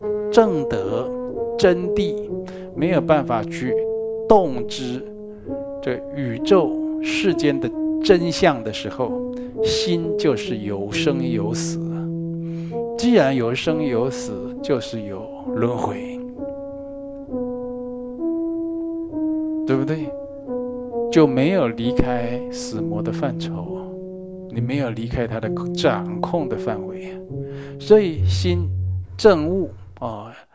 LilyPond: \new Staff \with { instrumentName = "tuba" } { \time 4/4 \tempo 4 = 66 gis8 ais8 b8 ais8 gis8 fis8 e4 | a4 gis4 cis'4 dis'4 | e'8 dis'8 cis'4 b8 a8 gis8 fis8 | e2 ais4 b4 |
cis'4 b4 cis'4 b4 | e'4 dis'4 cis'8 b8 ais4 | b4 e4 fis4 b,4 | f4 fis4 cis4 fis,4 | }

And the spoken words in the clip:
正得真谛，没有办法去。动知这宇宙世间的真相的时候，心就是有生有死。既然有生有死，就是有轮回，对不对？就没有离开死魔的范畴，你没有离开他的掌控的范围，所以心正悟啊，